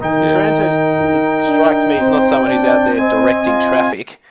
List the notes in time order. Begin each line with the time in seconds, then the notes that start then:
0.00 D#3 D#4 A#4 G5
1.00 D#4
1.46 D4
1.95 C4 C5
2.44 D4 D5
2.96 C4 D#5 G#5
3.45 F4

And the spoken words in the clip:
Yeah. Taranto's. It strikes me he's not someone who's out there directing traffic.